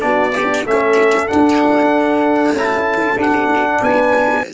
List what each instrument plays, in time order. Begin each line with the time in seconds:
0.00 tuba B3, trombone D4, horn F#4, trumpet D5
0.34 horn D4, trombone G4
0.65 tuba A3, trombone C#4, horn A4, trumpet E5
1.27 trombone D4, tuba D4, trumpet F#5
2.53 tuba C#4, trombone E4, trumpet A5
3.16 tuba D4, trombone D4, trumpet F#5
3.81 tuba B3, horn B4, trumpet G#5